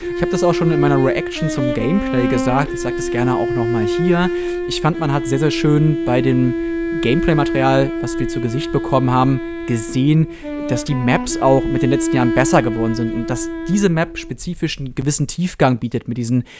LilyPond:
\new Staff \with { instrumentName = "viola" } { \time 4/4 \tempo 4 = 134 f'2. dis'8 d'8 | c'2 f'2~ | f'2. e'4~ | e'1~ |
e'1~ | e'2.~ e'16 d'8.~ | d'16 b4 e'2~ e'8.~ | e'1 | }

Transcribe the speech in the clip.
Ich habe das auch schon in meiner Reaction zum Gameplay gesagt. Ich sage das gerne auch noch mal hier. Ich fand, man hat sehr, sehr schön bei dem Gameplay-Material, was wir zu Gesicht bekommen haben, gesehen, dass die Maps auch mit den letzten Jahren besser geworden sind und dass diese Map spezifisch einen gewissen Tiefgang bietet mit diesen